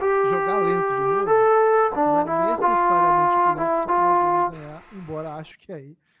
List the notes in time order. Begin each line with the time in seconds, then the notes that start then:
0.00 G4
1.26 A4
1.95 D4
2.26 E4
2.61 F4
3.57 E4
3.87 F4